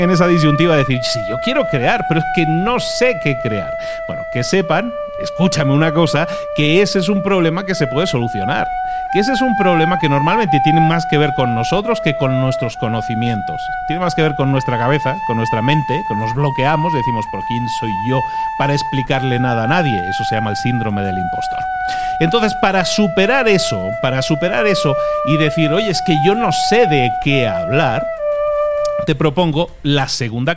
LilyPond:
\new Staff \with { instrumentName = "flute" } { \time 4/4 \tempo 4 = 66 d''4 e''4 fis''4 e''4~ | e''4 d''2.~ | d''8 e''8 fis''4 g''4 a''8 g''8 | fis''4 e''4 fis''2 |
a''2 ais''4 a''4~ | a''4 g''2 fis''4~ | fis''4 e''2 d''4 | e''8 fis''16 g''16 fis''4 e''4 d''4 | }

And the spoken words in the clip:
en esa disyuntiva de decir, sí, yo quiero crear, pero es que no sé qué crear. Bueno, que sepan escúchame una cosa, que ese es un problema que se puede solucionar. Que ese es un problema que normalmente tiene más que ver con nosotros que con nuestros conocimientos. Tiene más que ver con nuestra cabeza, con nuestra mente, que nos bloqueamos, decimos, ¿por quién soy yo para explicarle nada a nadie? Eso se llama el síndrome del impostor. Entonces, para superar eso, para superar eso y decir, oye, es que yo no sé de qué hablar, te propongo la segunda